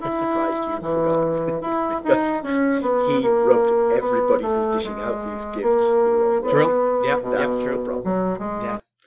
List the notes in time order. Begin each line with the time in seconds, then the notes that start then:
0.00 E4
0.81 E3
1.61 E4
2.04 D#4
2.43 C#4
2.81 B3
3.21 A#3
3.99 B3
4.41 A3
4.84 G#3
5.61 A#3
6.41 B3
7.21 B2
8.04 F#3
8.38 G#3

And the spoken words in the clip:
I'm surprised you've forgotten. because he rubbed everybody who's dishing out these gifts the wrong way. True. Yep. That's yep, the problem. yeah.